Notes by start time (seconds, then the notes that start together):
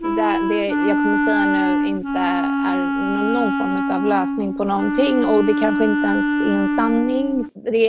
0.00 E4
0.66 D4
2.00 C#4
4.74 D4